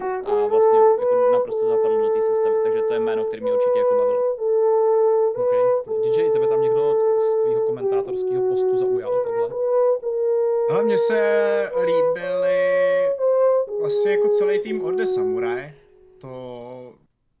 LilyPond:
\new Staff \with { instrumentName = "horn" } { \time 4/4 \tempo 4 = 123 fis'8 gis'8 a'4 b'4 a'4~ | a'2. b'4~ | b'4 a'2 b'4 | a'1 |
g'8 fis'2 b'8 ais'8 b'8~ | b'8 ais'2.~ ais'8 | b'4 cis''2 c''4 | gis'2 fis'2 | }